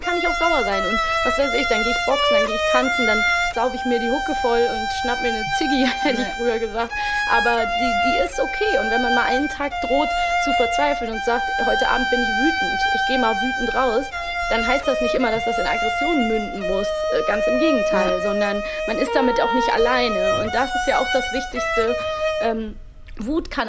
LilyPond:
\new Staff \with { instrumentName = "violin" } { \time 4/4 \tempo 4 = 85 f''4 e''4 f''4 d''8 dis''8 | f''4 g''2.~ | g''4.~ g''16 gis''4 f''4 g''16~ | g''4.~ g''16 f''2 g''16~ |
g''1 | f''4 dis''8 f''2 dis''8~ | dis''2. ais'4 | dis''4 fis''4. e''8 dis''4 | }